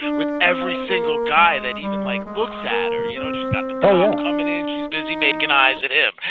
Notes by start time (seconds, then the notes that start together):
0.00 D4
0.43 C4
0.87 A#3
1.35 G#3
1.81 G3
2.24 G#3
2.68 A#3
3.13 C4
4.02 D4
4.91 D#4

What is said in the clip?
with every single guy that even like looks at her. You know, she's got the cop Oh, yeah. coming in, she's busy making eyes at him.